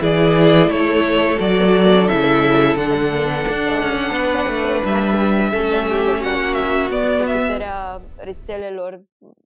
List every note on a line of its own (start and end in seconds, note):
0.00 0.69 E3
0.00 1.37 E4
0.00 0.70 G#4
0.00 0.70 D5
0.69 1.37 A3
0.69 4.16 A4
0.69 1.39 C#5
1.37 2.09 F#3
1.37 2.06 F#4
1.37 2.07 D5
2.07 2.75 C#3
2.07 2.78 E4
2.07 2.76 E5
2.75 3.44 D3
2.75 5.52 D4
2.75 4.84 F#5
3.48 3.82 D4
3.82 4.11 C#4
4.11 4.45 B3
4.17 5.51 B4
4.47 4.82 A3
4.84 5.53 G3
4.84 6.23 E5
5.51 6.23 A3
5.51 6.90 C#4
5.51 5.85 A4
5.89 6.20 G4
6.20 6.90 A#3
6.20 7.58 F#4
6.20 6.53 F#5
6.53 6.88 E5
6.90 7.59 B3
6.90 7.26 D5
7.26 7.60 E5